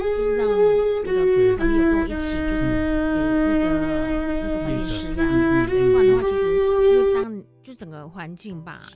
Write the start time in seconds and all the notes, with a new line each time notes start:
0.00 G#4
1.05 F#4
1.58 E4
2.08 D#4
5.16 E4
5.68 F#4
6.21 G4